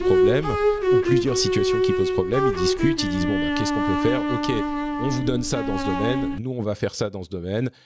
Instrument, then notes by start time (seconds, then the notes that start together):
viola
0.00 F#4
0.43 G#4
0.81 F#4
1.04 F4
1.27 F#4
2.33 G4
2.55 F#4
2.79 E4
2.97 D4
5.51 C#4